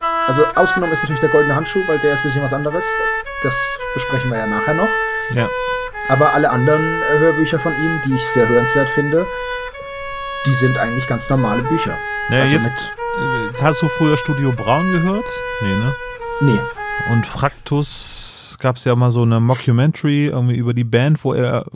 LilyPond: \new Staff \with { instrumentName = "oboe" } { \time 4/4 \tempo 4 = 111 e'4 fis'8 gis'8 a'4 gis'4~ | gis'4 a'4 cis''4 b'4 | a'2 b'4 gis'4 | a'2 gis'4 a'4~ |
a'4 b'4 cis''2~ | cis''4 b'8 a'8 gis'2 | ais'4 b'2 cis''4 | b'2 ais'4 gis'4 | }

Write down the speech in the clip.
Also ausgenommen ist natürlich der goldene Handschuh, weil der ist ein bisschen was anderes. Das besprechen wir ja nachher noch. ja. Aber alle anderen Hörbücher von ihm, die ich sehr hörenswert finde, die sind eigentlich ganz normale Bücher. Naja, also mit, hast du früher Studio Braun gehört? Nee, ne? nee, Und Fraktus gab es ja mal so eine Mockumentary irgendwie über die Band, wo er